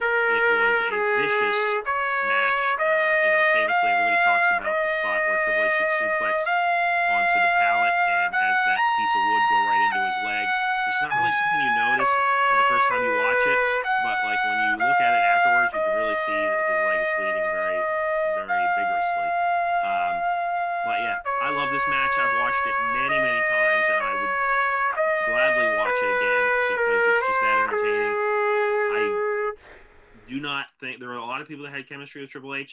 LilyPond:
\new Staff \with { instrumentName = "trumpet" } { \time 4/4 \tempo 4 = 65 ais'4 gis'4 cis''4 dis''4 | f''4 dis''2 f''4~ | f''4 fis''8 ais''4~ ais''16 fis''4~ fis''16 | gis''4 cis''4 b'4 fis''4 |
f''4 dis''2. | f''2. cis''4~ | cis''4 dis''4 cis''4 dis''4 | b'4 ais'8 c''8 gis'2 | }